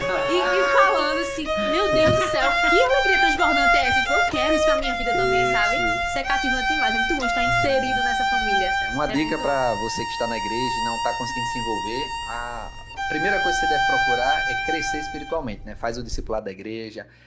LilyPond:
\new Staff \with { instrumentName = "violin" } { \time 4/4 \tempo 4 = 125 cis''2. dis''4~ | dis''4 f''4 g''4 f''4 | g''8 f''8 dis''4 f''2~ | f''4 g''2 f''4 |
g''2. ais''4~ | ais''1~ | ais''2. g''4~ | g''1 | }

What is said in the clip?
e, e falando assim, meu Deus do céu, que alegria transbordante é essa? Tipo, eu quero isso pra minha vida também, Isso, sabe? isso. Isso é cativante demais. É muito bom estar inserido nessa família. Uma É dica muito- para você que está na igreja e não está conseguindo se envolver, a primeira coisa que você deve procurar é crescer espiritualmente, né? Faz o discipulado da igreja,